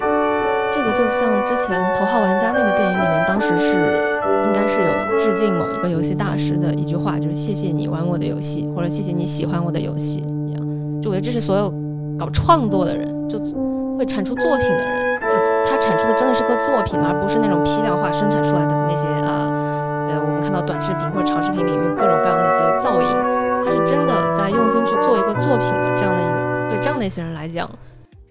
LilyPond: <<
  \new Staff \with { instrumentName = "trumpet" } { \time 4/4 \tempo 4 = 71 d''2 a''4 g''4 | fis''4 e''2 fis''4~ | fis''1~ | fis''1~ |
fis''4 gis''4 a''2 | fis''1~ | fis''2 e''4 d''8 cis''8 | d''4 cis''4 b'2 | }
  \new Staff \with { instrumentName = "horn" } { \time 4/4 a'4 b'4 cis''4 d''8 e''8 | a'4 b'4 a'2~ | a'1~ | a'1~ |
a'4 b'4 cis''2 | a'1~ | a'4. b'8 cis''4 b'4~ | b'4 ais'4 fis'2 | }
  \new Staff \with { instrumentName = "trombone" } { \time 4/4 fis'2.~ fis'8 e'8 | d'2 cis'4 d'4~ | d'1~ | d'1~ |
d'2 e'2 | d'1~ | d'8 e'8 fis'8 g'8 fis'2 | g'8 e'8 cis'8 d'16 e'16 d'2 | }
  \new Staff \with { instrumentName = "tuba" } { \time 4/4 d'8 cis'8 b4 fis4 b8 cis'8 | d'4 g4 a4 d4~ | d1~ | d2. d'4 |
c'4 b4 a2 | d1~ | d4 d'4 ais4 b4 | e4 fis4 b,2 | }
>>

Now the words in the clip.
这个就像之前《头号玩家》那个电影里面，当时是应该是有致敬某一个游戏大师的一句话，就是“谢谢你玩我的游戏”或者“谢谢你喜欢我的游戏”一样。就我觉得这是所有搞创作的人，就会产出作品的人，就是他产出的真的是个作品，而不是那种批量化生产出来的那些啊呃我们看到短视频或者长视频领域各种各样那些噪音，他是真的在用心去做一个作品的这样的一个对这样的一些人来讲，